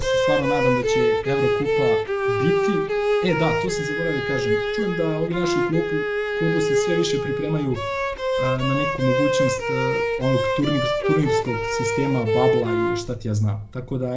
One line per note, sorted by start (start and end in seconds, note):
0.02 0.41 C5
0.41 0.82 B4
0.82 1.23 A4
1.24 1.64 G#4
1.65 2.05 A4
2.06 2.88 G4
2.88 3.27 G#4
3.27 3.67 A#4
3.67 5.31 G#4
5.31 5.72 F4
5.72 7.74 G#4
7.74 8.15 C#5
8.17 8.58 C5
8.58 8.98 C#5
8.98 9.58 C5
9.58 10.19 A#4
10.21 10.62 C5
10.63 11.02 D5
11.02 11.22 G4
11.24 11.45 A4
11.45 12.24 A#4
12.24 12.65 A4
12.65 13.06 F4